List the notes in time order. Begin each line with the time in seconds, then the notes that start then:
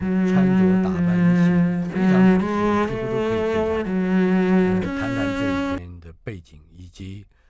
0.00 F#3
0.93 F3
1.94 F#3
2.40 G#3
2.88 A3
3.84 F#3
4.84 C#4